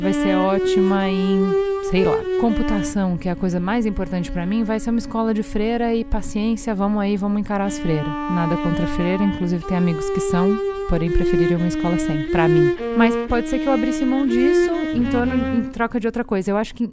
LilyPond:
\new Staff \with { instrumentName = "viola" } { \time 4/4 \tempo 4 = 122 d'4 fis'4 g'2 | a'8 fis'8 d'4 cis'2~ | cis'1~ | cis'2.~ cis'8 d'8~ |
d'2.~ d'8 g'8~ | g'2~ g'8 f'4 dis'8~ | dis'4 f'4 ais4 dis'4~ | dis'4 f'4 dis'8 cis'8 c'4 | }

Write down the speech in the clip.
vai ser ótima em sei lá, computação, que é a coisa mais importante pra mim, vai ser uma escola de freira e paciência, vamos aí, vamos encarar as freiras. Nada contra freira, inclusive tem amigos que são, porém prefeririam uma escola sem, pra mim. Mas pode ser que eu abrisse mão disso em torno em troca de outra coisa. Eu acho que